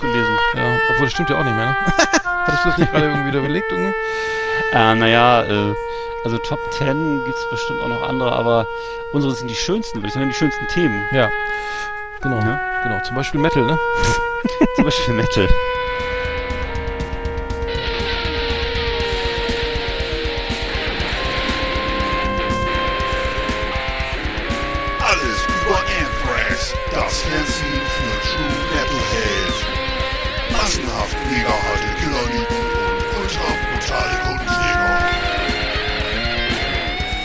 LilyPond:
\new Staff \with { instrumentName = "oboe" } { \time 4/4 \tempo 4 = 54 ais'8 a'8 g'4 f'8 g'8 a'4~ | a'4 ais'2.~ | ais'4 gis'2 fis'4 | ais'4 b'2 ais'4~ |
ais'2. c''4~ | c''2 cis''2 | c''1 | gis'4 ais'4 gis'8 fis'8 f'4 | }